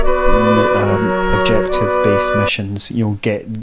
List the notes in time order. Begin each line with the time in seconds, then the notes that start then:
0.00 B3 F#4 B4 D5
0.85 F#3 A#4 C#5
1.68 B3 B4 D5